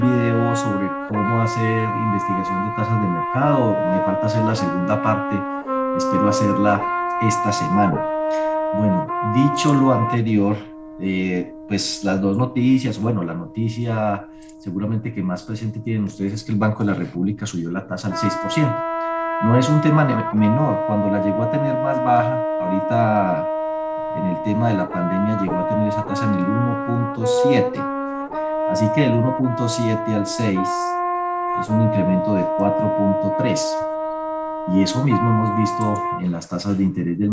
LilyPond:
\new Staff \with { instrumentName = "trombone" } { \time 4/4 \tempo 4 = 53 cis'4 f'2 dis'4 | cis'4 c'4 f'4 dis'4 | f'4 dis'2.~ | dis'1 |
e'2 dis'2~ | dis'2 e'8 dis'8 cis'4 | b8 cis'8 dis'4 e'4 f'4 | dis'2. f'4 | }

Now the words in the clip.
video sobre cómo hacer investigación de tasas de mercado. Me falta hacer la segunda parte. Espero hacerla esta semana. Bueno, dicho lo anterior, eh, pues las dos noticias, bueno, la noticia seguramente que más presente tienen ustedes es que el Banco de la República subió la tasa al 6%. No es un tema menor, cuando la llegó a tener más baja, ahorita en el tema de la pandemia llegó a tener esa tasa en el 1.7. Así que del 1.7 al 6 es un incremento de 4.3. Y eso mismo hemos visto en las tasas de interés del